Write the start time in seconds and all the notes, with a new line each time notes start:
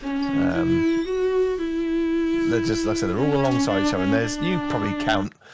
0.02 C#4
0.54 E4
1.05 F#4
1.58 E4
3.16 C#4
3.68 D4
3.94 C#4
4.21 D4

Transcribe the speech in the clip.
Um, they're just like I said, they're all alongside each other, and there's you probably count